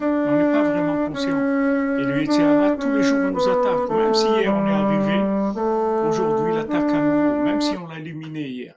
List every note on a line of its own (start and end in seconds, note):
0.00 1.11 D4
1.13 2.24 C#4
2.26 2.77 D4
2.77 3.32 C#4
3.33 3.88 B3
3.88 4.43 A3
4.43 5.54 G3
5.54 6.65 A3
6.67 7.76 D4